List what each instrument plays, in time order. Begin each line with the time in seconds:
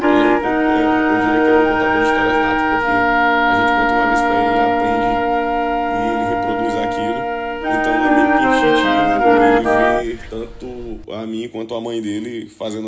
0.00 bassoon D4, clarinet F4, oboe A#4, flute G#5
0.40 clarinet D#4, bassoon D#4, flute F#5
1.22 bassoon D#3
1.63 flute G5
2.80 bassoon A#3, clarinet D4, flute F5
7.61 bassoon D#4, clarinet D#4, flute G5
8.03 bassoon D4
8.42 bassoon C4, oboe C5
8.60 bassoon A#3
8.82 bassoon G#3, flute F5
9.19 bassoon A#3, clarinet D4, oboe A#4
9.40 oboe G#4
9.61 bassoon D#3, clarinet A#3, oboe G4, flute D#5